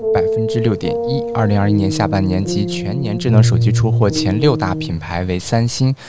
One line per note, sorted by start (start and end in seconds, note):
0.00 0.81 A3
0.82 1.61 A#3
1.61 2.42 D#3
2.44 3.25 F3
3.25 4.07 A#2
4.07 4.88 D#3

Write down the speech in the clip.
百分之六点一。二零二一年下半年及全年智能手机出货前六大品牌为三星、